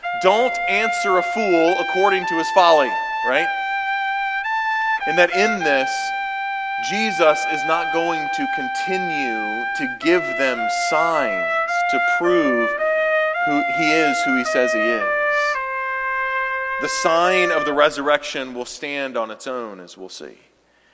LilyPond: \new Staff \with { instrumentName = "trumpet" } { \time 4/4 \tempo 4 = 108 f''2. g''4 | a''2 g''2 | a''4 g''8 f''8 g''2~ | g''1~ |
g''2 e''4 f''4 | e''4 f''4 d''4 dis''4 | f''2 dis''4 d''4 | c''2. d''4 | }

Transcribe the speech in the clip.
don't answer a fool according to his folly, right? And that in this, Jesus is not going to continue to give them signs to prove who he is who he says he is. The sign of the resurrection will stand on its own, as we'll see.